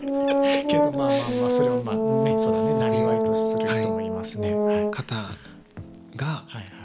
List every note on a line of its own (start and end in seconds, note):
0.00 0.62 C#4
0.62 0.91 D4
0.91 1.22 C#4
1.25 1.84 B3
1.84 4.34 A3
4.34 4.96 G#3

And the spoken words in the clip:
けどまあまあまあそれをまあねそうだねなりわいとする人もいますね、はい、方が